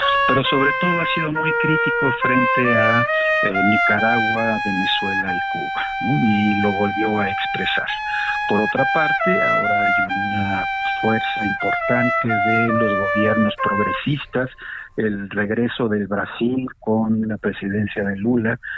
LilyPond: \new Staff \with { instrumentName = "trumpet" } { \time 4/4 \tempo 4 = 137 cis''4 c''2 ais'4~ | ais'4 c''4 d''4 dis''4 | f''4 g''4 gis''2 | g''1~ |
g''2 gis''2 | g''4 e''4 f''4 g''4~ | g''2~ g''8 f''8 e''4 | f''4 d''2 c''4 | }